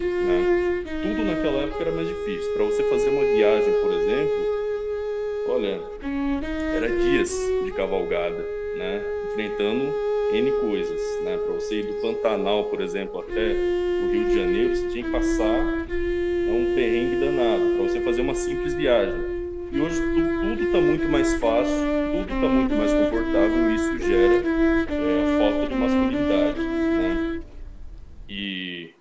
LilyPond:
\new Staff \with { instrumentName = "viola" } { \time 4/4 \tempo 4 = 70 f'4 dis'4 gis'2~ | gis'2. cis'8 dis'8 | f'8 fis'8 gis'2.~ | gis'2.~ gis'8 f'8~ |
f'4. e'4 f'4.~ | f'2. e'4 | f'8 e'8 d'4 c'8 d'8 e'4 | f'8 e'8 d'4 c'8 d'8 e'4 | }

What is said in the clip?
né? Tudo naquela época era mais difícil. Para você fazer uma viagem, por exemplo, olha, era dias de cavalgada né, enfrentando N coisas. Né? Para você ir do Pantanal, por exemplo, até o Rio de Janeiro, você tinha que passar né, um perrengue danado para você fazer uma simples viagem. E hoje tu, tudo está muito mais fácil, tudo está muito mais confortável e isso gera é, a falta de masculinidade. Né? E,